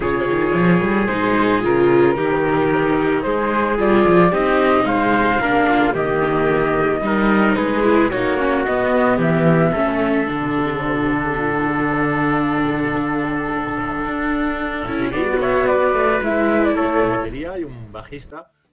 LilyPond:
<<
  \new Staff \with { instrumentName = "flute" } { \time 4/4 \tempo 4 = 111 cis''2 c''4 ais'4~ | ais'2 c''4 d''4 | dis''4 f''2 dis''4~ | dis''2 b'4 cis''4 |
dis''4 e''2 fis''4~ | fis''1~ | fis''1~ | fis''8 e''8 d''4 e''8. d''16 cis''4 | }
  \new Staff \with { instrumentName = "trumpet" } { \time 4/4 gis'1 | g'2 gis'2 | g'4 c''4 ais'8 f'8 g'4~ | g'4 ais'4 gis'4 fis'4~ |
fis'4 g'4 a'2~ | a'1~ | a'1 | d''8 cis''8 b'2 a'4 | }
  \new Staff \with { instrumentName = "viola" } { \time 4/4 f'2 dis'4 f'4 | dis'2. f'4 | dis'2 d'4 ais4~ | ais4 dis'4. e'8 dis'8 cis'8 |
b2 cis'4 d'4~ | d'1~ | d'2.~ d'8 e'8 | fis'2 e'2 | }
  \new Staff \with { instrumentName = "cello" } { \time 4/4 cis8 dis8 f8 g8 gis4 cis4 | dis2 gis4 g8 f8 | c'4 gis4 ais4 dis4~ | dis4 g4 gis4 ais4 |
b4 e4 a4 d4~ | d1~ | d2 d'4. cis'8 | b4. a8 gis4 a4 | }
>>